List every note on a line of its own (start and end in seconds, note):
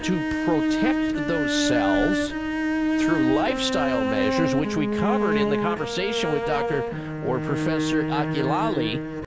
0.00 1.14 D#4
1.14 2.29 D4
2.30 3.45 D#4
3.48 4.62 C4
4.62 5.77 G#3
5.77 6.91 A#3
6.91 9.22 D#3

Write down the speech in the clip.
to protect those cells through lifestyle measures, which we covered in the conversation with Dr. or Professor Akilali